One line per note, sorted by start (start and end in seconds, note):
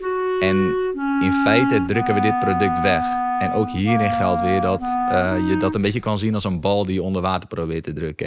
0.00 0.94 F#4
0.94 1.89 C#4
1.90 3.81 B3
3.83 4.78 A#3
4.78 5.26 B3
5.26 5.73 D#4